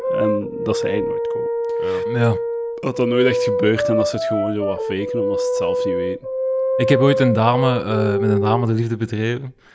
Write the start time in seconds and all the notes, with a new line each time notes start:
0.00 C5
0.42 A#4
2.90 B4
3.74 D5
4.13 E5
4.58 D5
4.76 A4
4.97 B4
6.22 C5
7.44 B4
7.86 G4